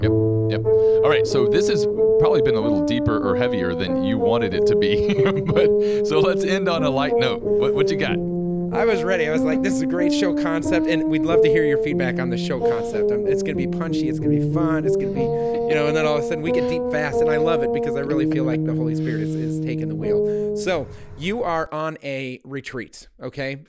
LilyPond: \new Staff \with { instrumentName = "tuba" } { \time 4/4 \tempo 4 = 93 a,4 a4 gis4 a4 | d'4 b4 c'8 ais8 gis4 | g8 gis4 g4 c'8 ais8 gis8 | g8 f4 ais4 c'4 d'8~ |
d'8 dis'4 a4 f4 ais8 | gis8 g8 f8 dis8 d8 dis8 g8 ais8~ | ais4. b4 ais4. | dis2. gis4 | }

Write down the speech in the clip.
Yep. Yep. All right. So this has probably been a little deeper or heavier than you wanted it to be, but so let's end on a light note. What what you got? I was ready. I was like, this is a great show concept, and we'd love to hear your feedback on the show concept. Um, it's going to be punchy. It's going to be fun. It's going to be, you know, and then all of a sudden we get deep fast, and I love it because I really feel like the Holy Spirit is, is taking the wheel. So you are on a retreat, okay?